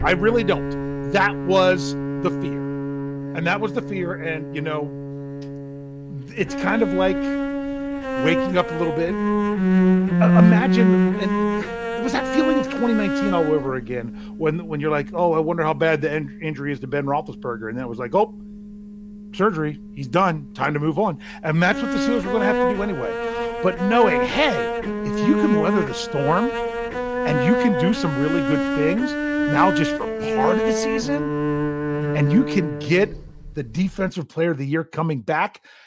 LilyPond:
\new Staff \with { instrumentName = "cello" } { \time 4/4 \tempo 4 = 58 cis1~ | cis2~ cis16 cis'4. c'16~ | c'16 ais8 gis8 fis8 f8 fis8 gis8 ais8 c'16~ | c'16 cis'4 gis2~ gis8.~ |
gis1~ | gis4 cis'8 b8 ais4 b8 ais8 | gis4 ais4 b4 cis'4 | d'4 a4 d2 | }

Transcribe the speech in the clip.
I really don't. That was the fear, and that was the fear. And you know, it's kind of like waking up a little bit. Uh, imagine, and it was that feeling of 2019 all over again when when you're like, oh, I wonder how bad the in- injury is to Ben Roethlisberger, and then it was like, oh, surgery, he's done, time to move on, and that's what the Steelers were going to have to do anyway. But knowing, hey, if you can weather the storm and you can do some really good things now, just for part of the season, and you can get the defensive player of the year coming back,